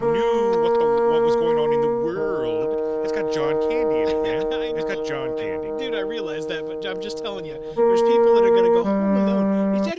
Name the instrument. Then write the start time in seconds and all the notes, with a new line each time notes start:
bassoon
0.00 A#3
2.14 D#3
7.75 A#3
8.82 G3